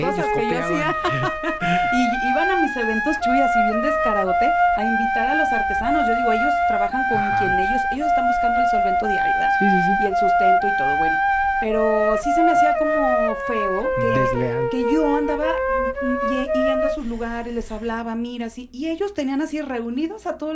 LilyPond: \new Staff \with { instrumentName = "flute" } { \time 4/4 \tempo 4 = 113 gis'4 dis''2 f''4 | g''4 gis''4 f''4 dis''4 | f''4 g''2 f''4~ | f''4 g''2 f''4~ |
f''4 g''2 f''4 | g''2 dis''4 f''4 | dis''4 cis''4 c''4 ais'4~ | ais'4 c''4 cis''4 dis''4 | }